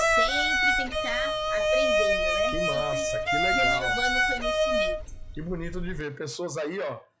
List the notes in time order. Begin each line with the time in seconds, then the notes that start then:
0.00 E5
0.27 F#5
0.91 D#5
3.25 F5
3.80 F#5
4.41 D#5